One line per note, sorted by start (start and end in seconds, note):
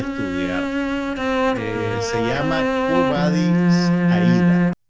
0.00 1.16 C#4
1.16 1.56 C4
1.56 2.35 A#3
2.37 3.15 C4
3.15 4.73 F3